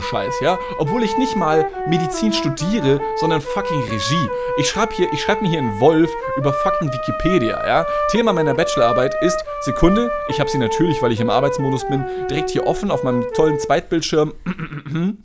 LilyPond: \new Staff \with { instrumentName = "flute" } { \time 4/4 \tempo 4 = 140 b'2 a'4. g'8 | fis'4 e'4 d'4 a'4 | b'4 cis''4 b'4 a'4~ | a'2 ais'8 c''8 d''4 |
dis''2 d''4 ais'4 | d''4 dis''4 d''2 | a'2 b'4 a'8 g'8 | fis'2 b'4 a'4 | }